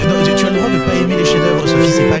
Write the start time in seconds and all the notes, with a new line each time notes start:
0.00 G3 B3 G4 D5
0.52 C3 C4 E5
0.83 B3
1.08 D3 A3 F#4 D5
1.62 E3 E4 G4 C5
1.93 F#3 A4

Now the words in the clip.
Euh, non, tu tu as le droit de pas aimer les chefs-d'œuvre, Sophie, c'est pas